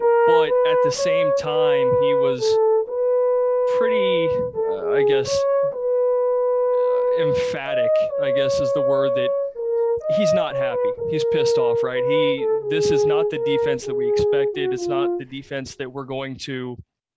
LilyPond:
\new Staff \with { instrumentName = "horn" } { \time 4/4 \tempo 4 = 126 ais'4 b'4 cis''4 b'4~ | b'4 a'4 b'2~ | b'4. a'8 gis'4 cis''4 | b'1 |
dis''4 cis''2. | ais'4 dis''4 cis''8 b'8 ais'4~ | ais'4 b'4 a'8 gis'4. | ais'4 gis'4. fis'8 f'4 | }